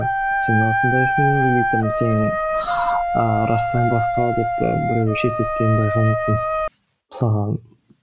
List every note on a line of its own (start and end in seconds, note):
0.00 1.82 G5
1.82 2.63 D#5
2.65 5.06 F5
5.06 6.68 D#5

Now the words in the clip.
сен осындайсың или там сен ыыы рассаң басқа деп біреу шеттеткенін байқамаппын мысалға